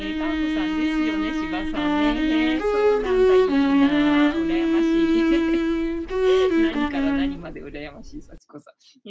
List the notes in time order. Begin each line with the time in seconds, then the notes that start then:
0.00 D#4
1.75 D4
2.15 D#4
2.59 G#4
3.05 F#4
3.48 C#4
3.89 D4
4.32 E4
6.09 F#4
6.49 E4
6.74 D4
6.91 C#4